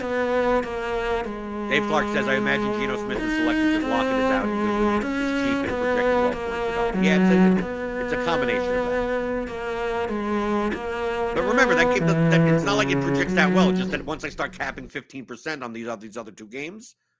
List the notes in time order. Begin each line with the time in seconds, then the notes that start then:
0.00 B3
0.63 A#3
1.25 G#3
3.19 D#4
3.81 C4
4.41 G#3
5.02 C#4
5.69 B3
6.32 A#3
6.93 F#3
7.61 B3
9.47 A#3
10.09 G#3
10.73 A#3
11.38 B3
11.99 E3
12.62 C#3
13.26 F#3